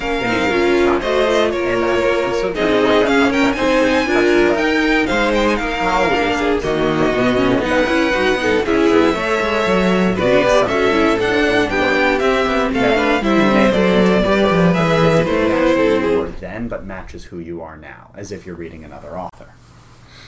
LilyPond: <<
  \new Staff \with { instrumentName = "violin" } { \time 4/4 \tempo 4 = 118 f''2 dis''4 cis''4~ | cis''4 dis''4 f''8 g''8 gis''4~ | gis''4 g''4 f''8 g''16 gis''16 f''4~ | f''4 dis''2 fis''4~ |
fis''4 e''2. | d''4 e''4 fis''4 g''4 | e''4 f''4 e''4 d''4~ | d''4 e''4 c''2 | }
  \new Staff \with { instrumentName = "violin" } { \time 4/4 ais'2 c''4 ais'4~ | ais'4 gis'4. ais'8 c''4 | ais'2 c''4 ais'4~ | ais'8 gis'8 fis'2 b'4~ |
b'8 a'8 gis'4 cis''2 | b'4 a'2 g'4~ | g'4 a'8 b'8 c''2 | b'2. a'8 gis'8 | }
  \new Staff \with { instrumentName = "viola" } { \time 4/4 cis'8 dis'8 f'4 fis'8 f'4.~ | f'4 dis'4 cis'4 dis'4 | f'4 dis'2. | d'4 ais4 b8 cis'8 dis'8 e'8 |
fis'8 dis'8 e'4 a'2 | fis'8 g'8 fis'8 e'8 d'2 | c'4. d'8 e'8 c'8 a'4 | g'4 gis'4 e'2 | }
  \new Staff \with { instrumentName = "cello" } { \time 4/4 ais8 c'8 cis'4 a4 ais4~ | ais4 c'4 cis'4 c'4 | d'4 dis'4 gis4 ais4~ | ais4 dis4 b,4 b8 cis'8 |
dis'8 b8 cis'8 b8 a8 gis8 fis4 | b4 cis'4 d'4 b4 | c'8 b8 a4 g4 fis4 | g8 f8 e4 a8 b8 c'4 | }
>>